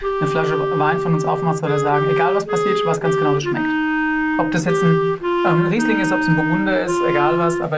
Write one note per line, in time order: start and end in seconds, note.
0.01 1.63 G4
1.63 1.90 G#4
1.90 2.45 G4
2.45 3.00 G#4
3.00 3.41 G4
3.42 3.54 F4
3.54 4.63 D#4
4.64 5.18 G4
5.20 5.74 F4
5.75 6.84 D#4
6.84 7.66 F4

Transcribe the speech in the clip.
eine Flasche Wein von uns aufmacht, soll er sagen, egal was passiert, ich weiß ganz genau, das schmeckt. Ob das jetzt ein, ähm, Riesling ist, ob es ein Burgunder ist, egal was, aber